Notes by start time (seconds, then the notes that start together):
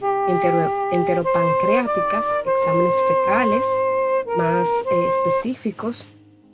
0.01 G4
1.23 C5
1.84 D5
2.44 C5
4.24 A#4
4.83 C5